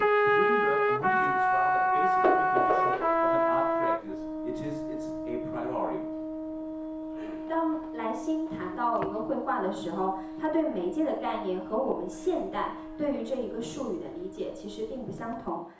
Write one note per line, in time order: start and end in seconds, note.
0.00 1.00 G#4
1.02 3.00 F#4
3.00 4.00 E4
4.00 15.48 D#4